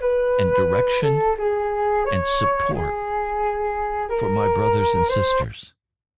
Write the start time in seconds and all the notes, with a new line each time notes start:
0.00 B4
1.02 A4
1.38 G#4
2.05 C#5
2.74 G#4
4.09 A#4
5.09 C5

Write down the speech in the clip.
and direction and support for my brothers and sisters.